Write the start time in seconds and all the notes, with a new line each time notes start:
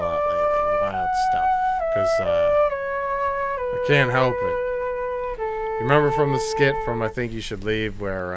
0.00 D5
0.90 F#5
1.80 E5
2.24 D5
2.69 C#5
3.57 B4
5.37 A4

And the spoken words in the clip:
lot lately. Wild stuff. Because uh, I can't help it. You remember from the skit from I Think You Should Leave where